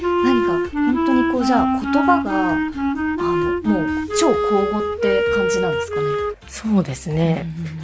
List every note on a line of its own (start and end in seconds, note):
0.00 0.68 F4
0.72 0.92 D4
0.92 1.36 E4
1.36 1.81 C4
1.81 2.25 C#4
2.25 2.70 D#4
2.74 2.94 C#4
2.94 3.16 D#4
3.16 3.61 F4
3.61 4.06 D#4
4.07 4.97 G#4
4.97 5.87 A#4
5.87 6.33 G#4